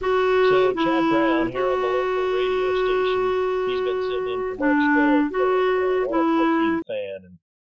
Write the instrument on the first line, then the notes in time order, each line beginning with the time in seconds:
clarinet
0.01 F#4
0.74 E4
1.52 F#4
4.57 D4
5.30 F#4
6.09 E4